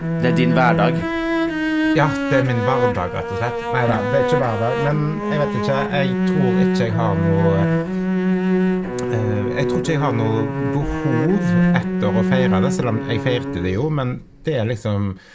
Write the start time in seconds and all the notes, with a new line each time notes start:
0.00 E3
1.01 E4
1.48 D#4
1.98 C#4
2.46 B3
2.96 A#3
3.94 B3
4.45 A#3
4.91 G#3
5.89 F#3
6.91 E3
7.85 F#3
8.86 B2
9.84 C#3
10.80 D#3
11.31 F3
11.83 F#3
12.80 C#3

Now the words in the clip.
Det er din hverdag. Ja, det er min hverdag, rett og slett. Nei da, Ja. det er ikke hverdag. Men jeg vet ikke. Jeg tror ikke jeg har noe Uh, Jeg tror ikke jeg har noe behov etter å feire det, selv om jeg feirte det jo. Men det er liksom